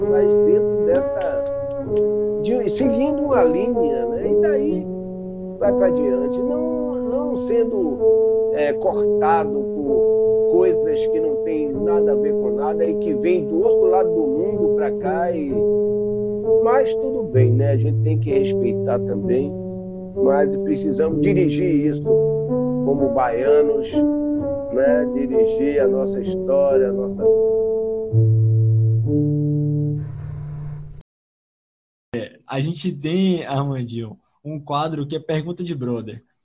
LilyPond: \new Staff \with { instrumentName = "tuba" } { \time 4/4 \tempo 4 = 64 gis4 cis'4 gis4 cis'8 b8 | ais8 gis8 fis4 b2~ | b8 a4 gis4 a4.~ | a8 gis2 a4 gis8 |
fis8 gis4 a4 a,4 g8~ | g8 fis4 g4 d4 a8 | b8 cis'8 a8 d'8 cis'8 b8 a8 g8 | fis8 g8 a4 a,4 d4 | }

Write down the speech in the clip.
Mas dentro dessa de, seguindo uma linha, né? E daí vai para diante, não não sendo é, cortado por coisas que não têm nada a ver com nada e que vem do outro lado do mundo para cá. E... Mas tudo bem, né? A gente tem que respeitar também, mas precisamos dirigir isso como baianos, né? dirigir a nossa história, a nossa. É, a gente tem, Armandinho, um quadro que é Pergunta de Brother